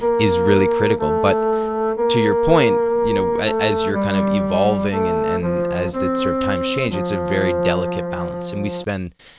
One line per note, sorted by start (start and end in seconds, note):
0.00 0.98 A#3
0.98 1.96 A3
1.96 3.43 A#3
3.45 3.92 A3
3.92 4.90 G3
4.90 5.40 A3
5.41 5.90 F3
5.92 6.90 C4
6.90 8.84 F3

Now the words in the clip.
is really critical. But to your point you know as you're kind of evolving and and as the sort of times change it's a very delicate balance. And we spend